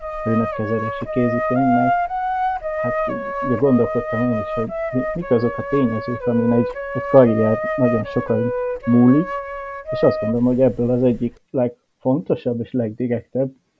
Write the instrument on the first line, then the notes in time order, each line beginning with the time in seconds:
flute
0.00 D#5
0.51 C#5
1.05 D#5
1.55 F5
2.07 F#5
2.61 D#5
3.08 C#5
3.63 D#5
4.68 E5
4.90 D#5
5.21 C#5
6.20 B4
6.74 C#5
7.25 D#5
8.03 C#5
8.26 B4
8.82 C#5
9.84 D#5